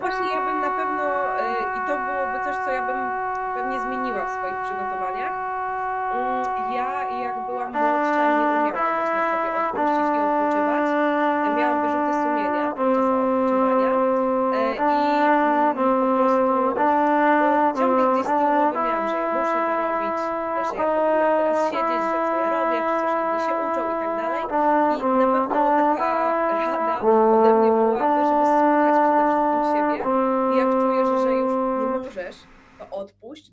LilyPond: \new Staff \with { instrumentName = "trombone" } { \time 4/4 \tempo 4 = 60 fis'1~ | fis'2.~ fis'8. d'16~ | d'8. e'4 d'2~ d'16~ | d'8. c'2 d'4 c'16~ |
c'8. d'4 c'8 d'8 e'4~ e'16~ | e'8. dis'4 e'2~ e'16~ | e'8 d'8 c'8 d'8 e'4 a4 | d'2 c'2 | }